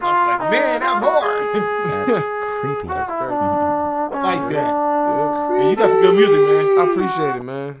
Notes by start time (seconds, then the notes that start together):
0.01 F4
0.40 D#4
0.81 F4
1.02 F#4
1.21 G#4
2.88 F#4
3.08 E4
3.28 D4
4.13 C#4
4.53 D4
5.75 A4
6.16 G4
6.98 F#4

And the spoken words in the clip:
I was like, man, that's hard. That's creepy. That's great. I like Yeah. that. Yeah. And you got some good music, man. I appreciate it, man.